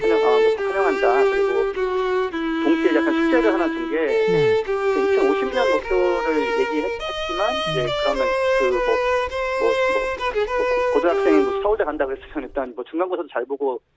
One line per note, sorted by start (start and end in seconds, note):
0.00 0.57 A4
0.57 1.73 G4
1.75 2.31 F#4
2.31 4.06 E4
4.06 4.64 A4
4.65 5.52 G4
5.52 5.81 C5
5.83 6.99 A#4
6.99 7.86 D#5
7.86 8.14 D5
8.14 8.70 C5
8.70 9.29 B4
9.30 10.17 C5
10.18 10.33 B4
10.33 10.46 G#4
10.46 11.05 B4
11.08 11.67 G4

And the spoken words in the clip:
환영 아, 그 환영한다. 그리고 동시에 약간 숙제를 하나 준게 네. 그 2050년 목표를 얘기했지만 음. 이제 그러면 그 뭐 뭐, 뭐, 뭐, 고등학생이 뭐 서울대 간다 그랬으면 일단 뭐 중간고사도 잘 보고